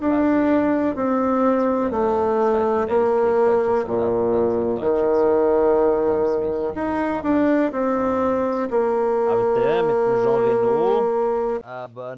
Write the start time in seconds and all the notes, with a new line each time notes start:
0.00 D4
0.95 C4
1.90 A3
2.88 A#3
3.87 A#2
4.80 D#3
6.74 D#4
7.23 D4
7.72 C4
8.70 A#3